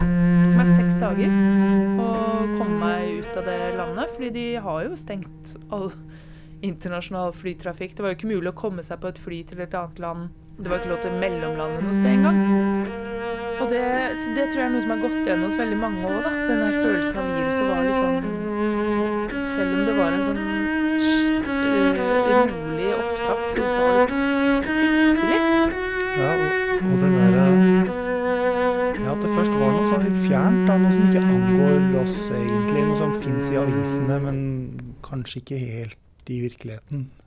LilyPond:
\new Staff \with { instrumentName = "cello" } { \time 4/4 \tempo 4 = 56 f4 g4 gis4 ais4 | dis1~ | dis2 ais4 g4 | ais4 dis'2 d'4 |
c'4 gis4 cis'4 dis'4 | cis'8 b8 ais4 b8 cis'8 dis'8 e'8 | fis'4 fis4 b4 gis4 | fis2 gis4 cis4 | }